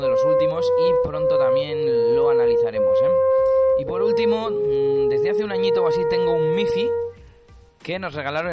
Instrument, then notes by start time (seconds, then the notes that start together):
horn
0.00 C5
0.54 B4
1.11 C5
1.68 A#4
2.73 C5
3.85 A#4
4.42 G#4
5.50 A#4